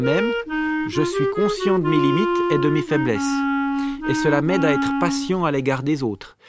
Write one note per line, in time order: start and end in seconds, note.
0.00 0.44 A#4
0.46 0.90 D#4
0.92 1.11 F4
1.11 1.33 G4
1.33 1.55 G#4
1.57 1.79 F#4
1.81 2.85 F4
2.85 3.07 D#4
3.11 3.98 C#4
3.98 4.42 D#4
4.43 5.31 C#4